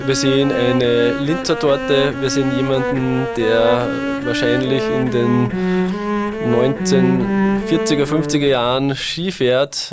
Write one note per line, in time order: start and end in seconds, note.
0.00 0.40 C#4
0.40 0.82 C4
0.84 1.26 C#4
1.28 1.46 C4
1.46 1.67 A#3
1.69 2.11 C4
2.12 2.73 C#4
2.73 2.94 B3
2.98 3.39 A#3
3.39 3.80 B3
3.80 4.22 C#4
4.22 4.64 D4
4.64 5.06 A3
5.07 5.49 G#3
5.51 5.91 F#3
5.91 6.32 G#3
6.32 6.75 A3
6.78 7.19 F#3
7.19 7.60 G3
7.60 8.02 A3
8.04 8.46 D3